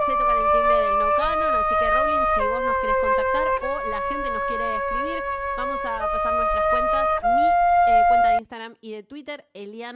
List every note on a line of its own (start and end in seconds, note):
0.00 1.19 D5
1.19 2.39 D#5
2.39 3.59 C5
3.60 5.99 C#5
5.99 7.19 D#5
7.22 8.39 F5